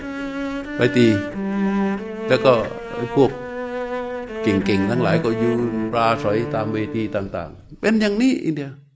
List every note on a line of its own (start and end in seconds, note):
0.00 0.64 C#4
0.64 1.30 D4
1.33 1.98 G3
1.98 2.64 A3
2.65 3.30 A#3
3.30 4.27 B3
4.27 4.60 A3
4.62 4.93 G3
4.93 5.25 E3
5.25 5.58 A3
5.60 5.92 A2
5.92 7.23 D3